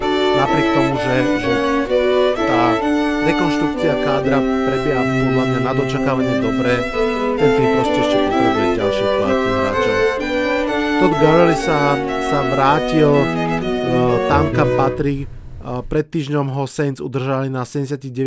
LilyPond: <<
  \new Staff \with { instrumentName = "violin" } { \time 4/4 \tempo 4 = 128 d''4 e''4 fis''2 | d''4 e''4 fis''2 | d''4 e''2.~ | e''4~ e''16 d''8 e''2 f''16~ |
f''16 e''8 d''4 e''4 d''4 e''16~ | e''8. fis''4 g''4 fis''4 e''16~ | e''8. fis''4 e''4~ e''16 dis''4 | e''8 dis''16 e''16 dis''4 cis''4 b'4 | }
  \new Staff \with { instrumentName = "flute" } { \time 4/4 a'2~ a'8 b'8 cis''4 | b'4 a'2. | g'1~ | g'2~ g'8. b'4 a'16~ |
a'4~ a'16 g'4 a'8 b'4 c''16~ | c''4.~ c''16 b'4 a'4~ a'16~ | a'16 g'8 fis'2.~ fis'16 | gis'4 fis'4. e'8 dis'4 | }
  \new Staff \with { instrumentName = "viola" } { \time 4/4 fis'4 e'4 d'4 cis'4 | fis'4 e'4 d'2~ | d'4 c'2.~ | c'2~ c'8. b4 c'16~ |
c'8. d'4 e'8 f'8 g'4~ g'16~ | g'8. a'4 d'2 cis'16~ | cis'2. b4~ | b2 ais4 fis4 | }
  \new Staff \with { instrumentName = "tuba" } { \time 4/4 d'4 cis'4 d'4 ais4 | b4 cis'4 d'2 | b4 c'4.~ c'16 c4~ c16~ | c8. c'4. b8 a8 gis8 a16~ |
a8. b4 c'4 g4 c'16~ | c'8. b8 a8 b8 cis'8 d'4 a16~ | a8. ais2~ ais16 b4 | e4 fis8 e8 fis8 e,8 b,4 | }
>>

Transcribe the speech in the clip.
Napriek tomu, že, že tá rekonštrukcia kádra prebieha podľa mňa na dočakávanie dobre, ten tým proste ešte potrebuje ďalších kvalitných hráčov. Todd Gurley sa, sa vrátil uh, tam, kam patrí, pred týždňom ho Saints udržali na 79